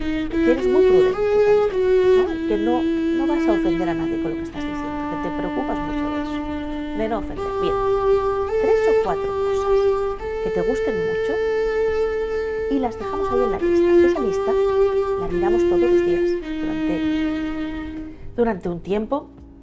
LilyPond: \new Staff \with { instrumentName = "viola" } { \time 4/4 \tempo 4 = 106 dis'8 e'8 fis'4 gis'4 fis'4 | e'1 | d'1~ | d'4 g'2 a'4 |
g'2 a'2~ | a'2. g'4 | f'4 g'2 f'4~ | f'4 dis'2. | }